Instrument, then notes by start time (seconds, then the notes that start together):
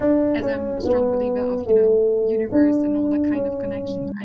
tuba
0.00 D4
0.41 C#4
0.84 B3
1.66 A3
2.52 D4
3.33 C#4